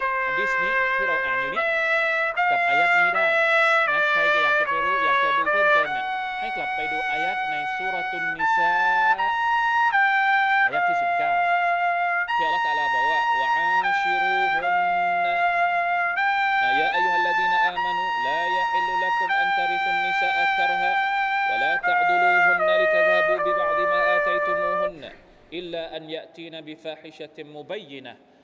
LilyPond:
\new Staff \with { instrumentName = "trumpet" } { \time 4/4 \tempo 4 = 77 c''2 e''4 f''4 | e''4 d''4 cis''4 d''8 fis''8~ | fis''2~ fis''8. a''4 ais''16~ | ais''8. g''4 f''2 ais''16~ |
ais''4.~ ais''16 g''4 f''4~ f''16~ | f''8. g''4 a''4 ais''4~ ais''16~ | ais''8. g''2.~ g''16 | f''4 dis''4 d''2 | }